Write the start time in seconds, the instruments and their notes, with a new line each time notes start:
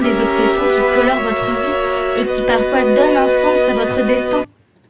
0.00 cello C#4, viola G4, violin A#4 E5
0.56 cello B3, violin B4
1.11 cello A#3, viola F#4, violin C#5
2.24 cello B3, violin B4 D#5